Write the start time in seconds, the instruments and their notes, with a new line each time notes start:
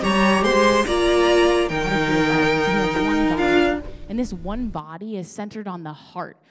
0.00 cello G3, viola G4, violin C#5 A#5
0.42 cello G#3, violin C5 C6
0.85 cello A#3, viola F4, violin D5 A#5
1.68 cello D#3, viola D#4, violin A#4 G5
2.98 cello D#4
3.36 cello D4, viola F4, violin F5